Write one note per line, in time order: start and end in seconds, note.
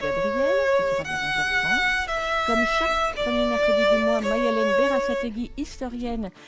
0.00 1.04 C#5
1.04 2.07 F#5
2.07 3.12 E5
3.16 4.21 D5
4.22 5.28 C#5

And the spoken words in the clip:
Gabriel, ce sera vers 11h30. Comme chaque premier mercredi du mois, Mayalène Berasategui, historienne,